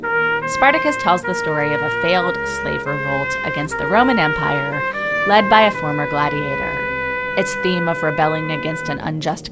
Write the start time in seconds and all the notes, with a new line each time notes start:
0.02 A#4
0.41 C5
1.23 A#4
2.86 C5
3.70 A#4
4.72 C5
4.93 D5
5.36 C5
5.73 B4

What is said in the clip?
Spartacus tells the story of a failed slave revolt against the Roman Empire led by a former gladiator. Its theme of rebelling against an unjust